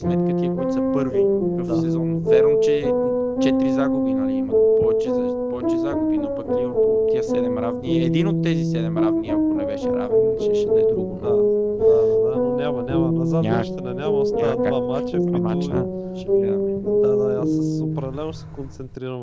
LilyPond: \new Staff \with { instrumentName = "tuba" } { \time 4/4 \tempo 4 = 107 f4 c'4 g8 f8 e4 | a4 b4 c'2 | a4 b4 e'8 dis'8 cis'8 b8 | a4 b4 e2 |
e'8 dis'8 cis'8 b8 a8 gis8 a8 fis8 | gis4 a4 b4 e4 | fis4 gis8 ais8 b4 f4 | fis4 g4 gis4 dis4 | }